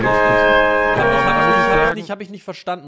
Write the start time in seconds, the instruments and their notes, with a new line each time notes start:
0.00 double bass G#3, trombone D#4, oboe C5, trumpet G#5
0.96 double bass A#3, trombone A#4, oboe C#5, trumpet G5